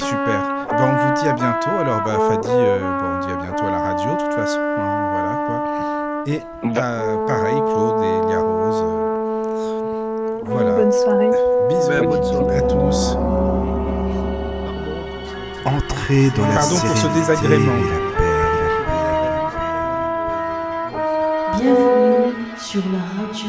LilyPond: \new Staff \with { instrumentName = "trombone" } { \time 4/4 \tempo 4 = 86 cis'4 d'4 e'4 a8 b8 | cis'4 d'2.~ | d'4 e'4 a2~ | a2. b4~ |
b2. g'4~ | g'2.~ g'8 d'8 | e'4 g'4 a'4 dis'4 | e'2 dis'4 b4 | }